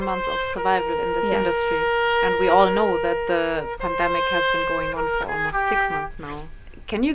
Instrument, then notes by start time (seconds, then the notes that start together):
oboe
0.00 C5
0.56 A#4
3.79 C5
4.95 A#4
5.27 G#4
5.52 G4